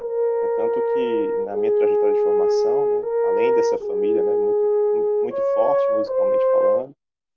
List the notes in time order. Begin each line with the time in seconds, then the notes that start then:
0.00 A#4
1.51 G#4
3.02 A#4
3.80 G#4
5.30 C#5
6.07 C5